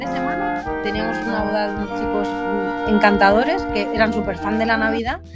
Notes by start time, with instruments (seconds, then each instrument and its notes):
0.00 bassoon F3, clarinet C4, oboe G#4, flute F5
0.30 clarinet D4
0.61 bassoon D#3, clarinet D#4, oboe G4, flute G5
0.94 bassoon F3, oboe G#4
1.25 bassoon G3, oboe A#4
1.56 bassoon G#3
1.87 bassoon A#3, clarinet D4, flute F5
4.36 clarinet D#4, bassoon D#4, flute G5
4.68 bassoon C#4, clarinet D4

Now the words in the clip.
de semana teníamos una boda de unos chicos mm, encantadores que eran súper fan de la Navidad